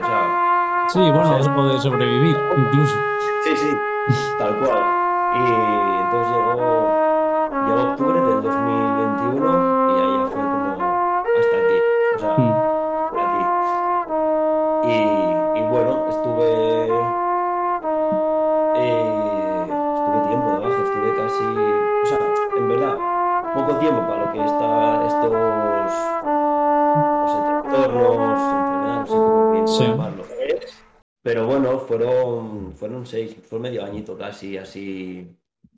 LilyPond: \new Staff \with { instrumentName = "trombone" } { \time 4/4 \tempo 4 = 64 f'4 dis'8 cis'8 gis'2~ | gis'4 f'2 dis'4 | cis'8 c'8 cis'4 c'4 cis'8 f'8 | ais'4 dis'4 f'4 dis'4~ |
dis'2 f'4 dis'4~ | dis'4 d'4 g'4 gis'4 | g'8 f'8 e'4 d'4 e'4 | d'4. cis'16 b16 cis'4 a4 | }